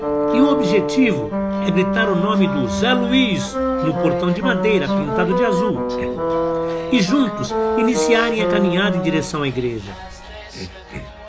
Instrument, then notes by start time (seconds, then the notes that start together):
bassoon
0.00 D3
1.30 G3
3.52 C4
3.93 F3
4.41 F#3
4.86 G3
5.05 A3
5.28 B3
5.73 B2
6.15 E3
7.06 G#3
7.48 A3
7.92 D#3
8.37 F3
8.82 F#3